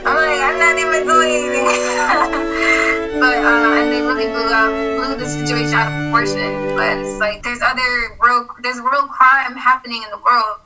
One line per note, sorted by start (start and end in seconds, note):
0.00 1.05 A#3
0.00 2.07 F#4
0.00 1.06 C#5
0.00 0.51 F#5
0.51 1.02 E5
1.05 2.08 B3
1.05 2.09 B4
1.05 2.10 D5
2.08 3.11 C#4
2.08 3.12 E4
2.08 6.22 A4
2.08 3.09 E5
3.09 4.15 D4
3.09 4.12 F#5
4.15 5.18 A3
4.15 5.18 C#4
4.15 5.17 E5
5.17 6.18 D3
5.17 7.29 D4
5.17 6.21 F#5
6.18 7.22 G3
6.18 7.27 G4
6.18 7.26 B4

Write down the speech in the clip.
I'm like, I'm not even doing anything. but uh, and they really blew out blew the situation out of proportion. But it's like there's other real there's real crime happening in the world.